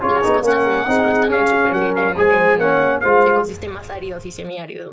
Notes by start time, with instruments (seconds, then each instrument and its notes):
0.00 tuba C#4, trombone F4, horn G#4, trumpet C#5
0.22 tuba B3, trombone D#4
0.41 tuba A#3, trombone C#4, horn A#4, trumpet F#5
0.86 tuba C4, trombone D#4, horn G#4
1.28 trombone C#4, tuba C#4, trumpet F5
1.71 tuba F#3, horn A#4, trumpet F#5
1.95 trumpet F5
2.16 tuba G#3, trombone G#4, horn C5, trumpet G#5
2.57 tuba A#3, trombone C#4, horn C#5, trumpet F#5
3.00 tuba G#3, trombone F4, horn C5, trumpet F5